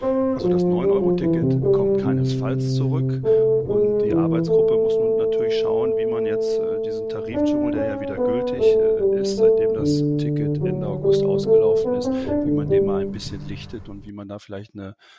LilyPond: \new Staff \with { instrumentName = "tuba" } { \time 4/4 \tempo 4 = 147 c'4 f4 g8 f8 e8 c8 | g4 c2. | a4 gis4 e4 a4~ | a1~ |
a2 d'4 cis'4 | b4 a4 g4 a4 | d2 fis4 g4 | a4 b8 c'8 d'8 d8 g4 | }